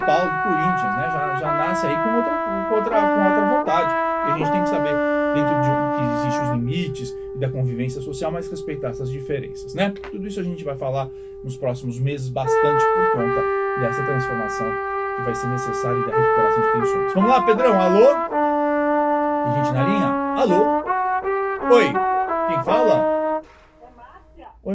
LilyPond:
\new Staff \with { instrumentName = "trombone" } { \time 4/4 \tempo 4 = 82 fis'2 e'2 | d'4 e'4 d'2~ | d'4 g'2.~ | g'1~ |
g'4 a'4 g'2~ | g'2 a'4 g'8 f'8 | e'4 d'2 cis'4 | d'8 fis'8 g'8 cis'8 fis'8 e'8 dis'4 | }